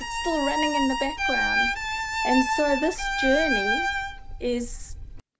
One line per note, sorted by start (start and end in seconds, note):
0.00 1.17 A#5
1.17 1.75 G5
1.75 2.95 A5
2.98 4.18 G5